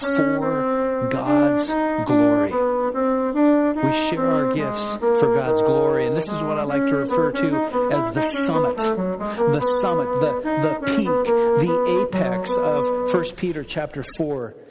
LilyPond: \new Staff \with { instrumentName = "bassoon" } { \time 4/4 \tempo 4 = 144 cis'4 c'2 d'4 | dis'4 d'4 b4 c'4 | d'4 dis'4 c'4 gis4 | ais4 dis2 gis4 |
cis'4 b8 cis'8 dis'8 b8 e'8 dis'8 | cis'8 b8 a8 fis8 gis8 ais8 b4~ | b4 dis'4 cis'8 b8 ais4 | b4 fis4 b2 | }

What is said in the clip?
for God's glory. We share our gifts for God's glory. And this is what I like to refer to as the summit. The summit, the, the peak, the apex of 1 Peter chapter 4,